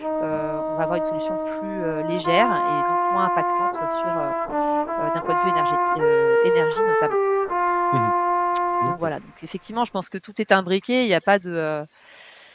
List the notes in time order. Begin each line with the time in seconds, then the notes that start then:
0.00 D#4
2.23 F4
3.73 E4
4.49 D4
4.86 E4
5.25 F4
5.99 A#4
6.75 A4
7.10 G4
7.49 F4